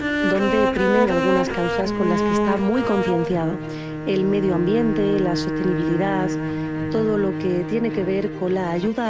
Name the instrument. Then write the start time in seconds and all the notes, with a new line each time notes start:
cello
0.00 D4
0.38 C4
0.76 B3
1.08 C4
1.50 A#3
1.84 G#3
2.57 A#3
3.33 D#3